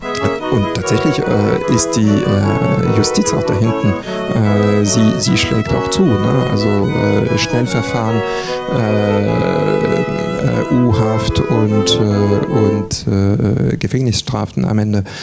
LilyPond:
<<
  \new Staff \with { instrumentName = "violin" } { \time 4/4 \tempo 4 = 149 e''4 dis''4 cis''4 b'4~ | b'4 d''4 cis''4 b'4~ | b'4 cis''4 dis''4 e''4 | dis''4 e''2 dis''4~ |
dis''8 e''8 fis''4 gis''4 fis''4 | e''4 dis''2 e''4~ | e''2. c''4 | b'4 a'4 gis'4 a'4 | }
  \new Staff \with { instrumentName = "clarinet" } { \time 4/4 gis'4 fis'8 gis'8 ais'4 b'8 a'8 | gis'4 fis'4 e'8 a'4. | gis'8 fis'8 e'4 fis'4 gis'4 | fis'4 e'4 fis'2~ |
fis'4 b'2 ais'8 b'8 | cis''4 b'2.~ | b'2. a'4 | gis'4 a'8 f'8 e'2 | }
  \new Staff \with { instrumentName = "saxophone" } { \time 4/4 b8 cis'8 dis'8 e'8 fis'2 | e'4 a8 b8 cis'4 fis'4 | e'8 d'8 cis'8 b8 a4 b4 | a4 b4 cis'4 b4~ |
b4 dis'4 e'8 dis'8 cis'4 | fis'2~ fis'8 a'8 gis'4~ | gis'2 e'2~ | e'8 d'8 c'4 b8 c'16 d'16 c'4 | }
  \new Staff \with { instrumentName = "bassoon" } { \time 4/4 gis8 ais8 b4 e4 dis4 | e4 fis8 gis8 a4 dis4 | e4 a8 gis8 fis4 e4 | fis4 gis4 ais4 b4~ |
b2 e4 fis8 gis8 | ais4 b4 b,4 e4~ | e2 gis4 a4 | e4 f8 d8 e4 a,4 | }
>>